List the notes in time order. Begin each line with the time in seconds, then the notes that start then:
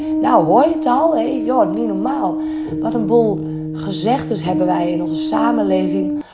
0.00 D#4
2.68 D#3
4.45 D#4
5.32 D4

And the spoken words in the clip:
Nou, hoor je het al? Hé, joh, niet normaal. Wat een boel gezegdes hebben wij in onze samenleving